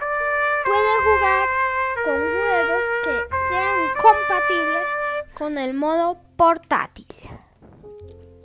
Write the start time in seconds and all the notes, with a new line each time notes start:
0.00 D5
0.64 C5
1.96 A#4
3.31 C5
3.94 D5